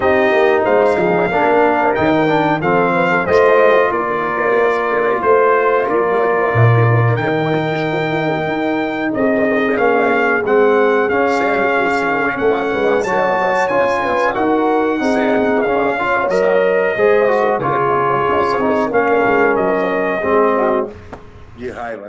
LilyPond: <<
  \new Staff \with { instrumentName = "trumpet" } { \time 4/4 \tempo 4 = 92 dis''4 f''2 g''4 | f''4 dis''4 d''2 | c''4 d''2 g''4~ | g''2 dis''4 f''4 |
fis''4 f''2 fis''4 | a''4 gis''4 fis''2 | f''4 dis''2 cis''4~ | cis''4 f''4 dis''2 | }
  \new Staff \with { instrumentName = "horn" } { \time 4/4 g'4 c''8 gis'8 ais'2 | a'8 b'16 a'16 c''4 ais'2 | c''4 ais'2.~ | ais'2 gis'2~ |
gis'2. a'8 b'8 | cis''4. b'8 ais'4 gis'4~ | gis'8 cis''4. c''4 gis'4~ | gis'4 ais'2 gis'8 fis'8 | }
  \new Staff \with { instrumentName = "trombone" } { \time 4/4 dis'2 d'4 dis'8 d'8 | c'4 f'2.~ | f'2. dis'4~ | dis'2. cis'4 |
c'4 cis'2. | fis'4 f'4 fis'4 dis'4 | cis'8 f'8 ais'4 gis'8 fis'8 f'4~ | f'8 dis'8 cis'2 c'4 | }
  \new Staff \with { instrumentName = "tuba" } { \time 4/4 c'8 ais8 gis8 f8 ais4 dis4 | f4 a4 ais2 | a4 ais4 ais,4 dis4~ | dis4 dis'4 c'4 ais4 |
gis4 cis'2 a8 gis8 | fis4 cis'4 dis'4 c'4 | cis'4 fis4 gis4 cis4 | cis'8 c'8 ais8 gis8 fis4 gis4 | }
>>